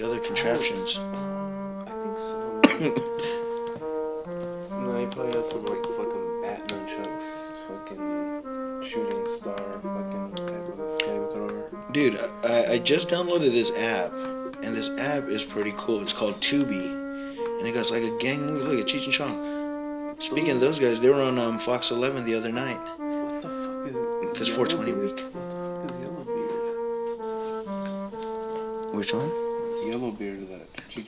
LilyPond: \new Staff \with { instrumentName = "bassoon" } { \time 4/4 \tempo 4 = 64 ais4 g4 a4 ais4 | dis8 f8 g8 dis8 ais4 dis'4~ | dis'8 d'8 c'8 ais8 gis8 g8 f8 dis8~ | dis8 gis4 f4 ais8 c'8 cis'8~ |
cis'8 gis4 cis'4 ais4 c'8~ | c'8 d'4 dis'4 e'4 f'8 | e'8 d'8 c'8 ais8 c'4 f4 | ais4 a8 g8 a4 ais4 | }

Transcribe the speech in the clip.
other contraptions. Uh, I think so, man. no, he probably has some like fucking bat nunchucks, fucking shooting star, fucking type of flamethrower. Dude, I, I just downloaded this app, and this app is pretty cool. It's called Tubi, and it goes like a gang movie. Look at Cheech and Chong. Speaking of those guys, they were on um, Fox 11 the other night What the fuck is? because Yellowbeard? 420 week. What the fuck is Yellowbeard? Which one? Yellowbeard, that. Cheech